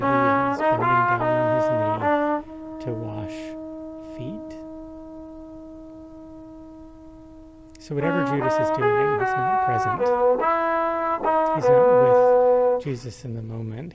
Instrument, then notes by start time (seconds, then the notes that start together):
trombone
0.00 C#4
0.59 D#4
0.81 F4
1.20 D#4
2.01 D4
2.40 D#4
8.00 C#4
8.41 D#4
8.81 G#4
9.19 F#4
9.98 B3
10.40 E4
11.24 D#4
11.61 B3